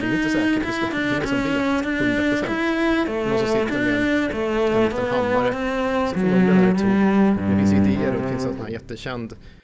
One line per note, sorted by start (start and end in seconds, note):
0.00 0.61 D#4
0.63 0.91 E4
0.91 1.22 D4
1.24 1.83 C#4
1.83 2.44 D4
2.46 3.06 E4
3.06 3.68 A3
3.69 4.30 D4
4.32 4.91 A3
4.91 5.52 B3
5.52 6.13 C4
6.14 6.75 F#3
6.75 7.36 G3
7.36 7.94 G2
7.94 8.55 C3